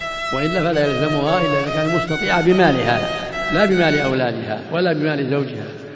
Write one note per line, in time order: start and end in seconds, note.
0.00 0.72 E5
0.73 0.82 F#5
0.82 1.24 D#5
1.25 1.66 C#5
1.66 1.86 D#5
1.86 2.07 E5
2.07 2.48 F#5
2.48 3.31 D#5
3.32 3.70 E5
3.70 4.12 F#5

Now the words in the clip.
وإلا فلا يلزمها إلا إذا كانت مستطيعة بمالها لا بمال أولادها ولا بمال زوجها